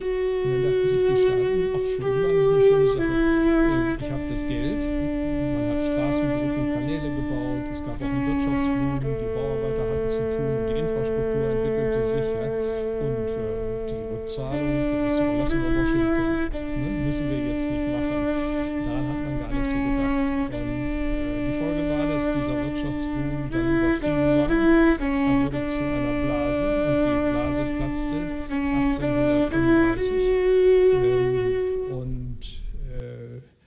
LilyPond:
\new Staff \with { instrumentName = "viola" } { \time 4/4 \tempo 4 = 60 fis'2 g'4 e'4 | d'1 | cis'4 a2.~ | a2~ a8 d'4 e'8~ |
e'8 d'2. cis'8~ | cis'8 d'2. e'8 | d'8 e'8 cis'8 d'2~ d'8~ | d'8 cis'8 d'8 e'8 fis'2 | }